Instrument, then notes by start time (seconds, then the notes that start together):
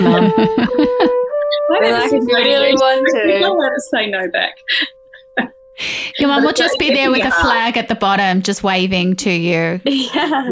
horn
0.00 A4
0.67 B4
1.29 D5
1.95 A4
2.25 B4
2.56 C5
3.22 D5
3.85 C5